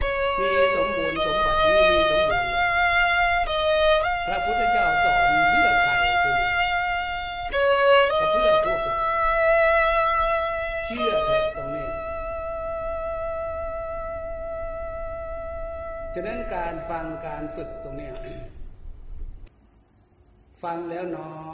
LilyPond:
\new Staff \with { instrumentName = "violin" } { \time 4/4 \tempo 4 = 104 cis''2 dis''2 | f''2 dis''4 f''4~ | f''1~ | f''4 cis''4 dis''4 e''4~ |
e''2. dis''4 | e''1~ | e''1~ | e''1 | }